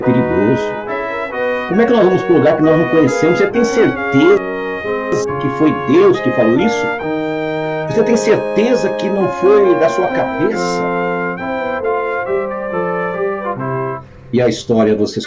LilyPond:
<<
  \new Staff \with { instrumentName = "trumpet" } { \time 4/4 \tempo 4 = 137 b'2 e''4 dis''4 | cis''2 dis''4 f''4 | fis''4 f''4 dis''2 | cis''2 dis''4 f''4 |
g''2 gis''2~ | gis''2 g''2 | f''2 g''4 f''4 | e''8 d''2~ d''8 c''4 | }
  \new Staff \with { instrumentName = "horn" } { \time 4/4 fis'4 gis'4. ais'8 b'4 | cis''8 b'8 ais'4 b'2 | ais'4 gis'4 ais'4 gis'4~ | gis'2 c''4 ais'4~ |
ais'2 c''2~ | c''4 cis''2 c''8 ais'8 | a'2 c''2~ | c''2~ c''8 b'8 g'4 | }
  \new Staff \with { instrumentName = "trombone" } { \time 4/4 dis'2 e'4 fis'4~ | fis'2. gis'4 | cis'2. c'4 | f'2 gis'4 d'4 |
dis'1~ | dis'4 f'2 e'4 | c'2 e'4 f'4 | g'4 a'4 g'8. f'16 e'4 | }
  \new Staff \with { instrumentName = "tuba" } { \time 4/4 b4 gis4 cis'4 b4 | ais4 fis4 b4 ais8 gis8 | ais8 c'8 cis'4 fis4 gis4 | cis2 gis4 ais4 |
dis2 gis2~ | gis4 cis'8 c'8 ais4 c'4 | f2 c'8 b8 a4 | g4 f4 g4 c4 | }
>>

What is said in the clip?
perigoso. Como é que nós vamos para um lugar que nós não conhecemos? Você tem certeza que foi Deus que falou isso? Você tem certeza que não foi da sua cabeça? E a história vocês